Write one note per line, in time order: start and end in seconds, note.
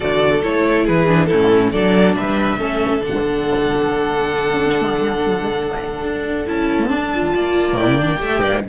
0.00 0.44 D3
0.00 0.42 F#4
0.00 0.84 A4
0.00 0.42 D5
0.42 0.88 A3
0.42 1.07 E4
0.42 0.86 C#5
0.84 1.32 E3
0.84 1.27 G#4
0.84 1.25 B4
1.07 1.28 D4
1.25 1.73 C#4
1.25 1.71 E4
1.25 1.69 A4
1.32 1.73 A2
1.71 2.16 F#3
1.71 2.59 D4
1.71 2.15 A4
1.71 2.15 D5
2.16 2.57 G3
2.16 2.58 B4
2.16 3.03 E5
2.57 3.00 A3
2.57 3.00 C#4
2.57 7.33 A4
3.00 6.02 D3
3.00 6.45 D4
3.00 6.47 F#5
6.02 6.45 D4
6.46 6.89 C#4
6.46 6.88 E4
6.46 7.76 A5
6.88 7.10 D4
6.88 7.33 D4
7.15 7.79 F4
7.34 8.21 A#3
7.34 8.20 D5
7.76 7.98 E4
7.76 8.61 G5
7.98 8.17 D4
8.17 8.41 A3
8.17 8.60 G4
8.17 8.42 E5
8.41 8.61 A#3
8.41 8.61 D5